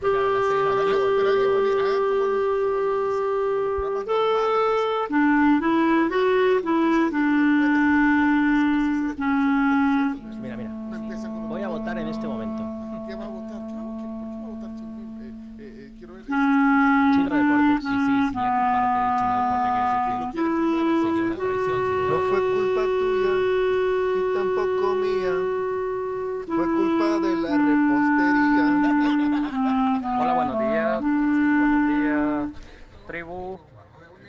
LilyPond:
\new Staff \with { instrumentName = "clarinet" } { \time 4/4 \tempo 4 = 59 g'1 | a'4 d'8 e'8 fis'8 e'8 d'4~ | d'4 cis'4 a2~ | a1 |
cis'4 d'8 cis'8 b2 | e'4 fis'2.~ | fis'2 e'4 d'4~ | d'4 c'8 b8 a8 d'4. | }